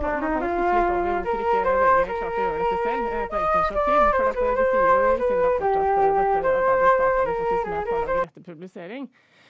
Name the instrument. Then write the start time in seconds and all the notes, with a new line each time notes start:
flute
0.02 D4
0.21 D#4
0.40 F4
1.24 A#4
1.64 C5
2.07 A#4
3.30 D#5
3.74 D5
4.12 C5
4.34 B4
4.55 C5
5.18 B4
5.60 G4
6.43 C5
7.25 A#4
7.64 G#4
7.85 A#4
8.07 C5